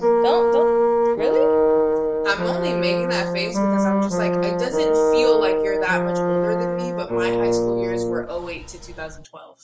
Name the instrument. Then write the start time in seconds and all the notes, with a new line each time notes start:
bassoon
0.00 A#3
1.16 D#3
2.37 F3
3.52 G3
4.09 F3
4.70 D#3
5.88 F3
7.07 A#2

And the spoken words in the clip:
Don't don't really. I'm only making that face because I'm just like it doesn't feel like you're that much older than me, but my high school years were 08 to 2012.